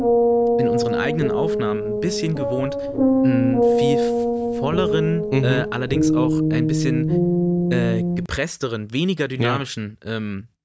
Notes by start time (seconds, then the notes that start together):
0.00 A#3
1.21 G#3
2.35 C#4
2.97 C4
3.52 A#3
4.71 G#3
5.91 D#3
7.08 F3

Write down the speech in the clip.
in unseren eigenen Aufnahmen ein bisschen gewohnt, einen viel volleren, Mhm. äh, allerdings auch ein bisschen äh, gepressteren, weniger dynamischen ähm,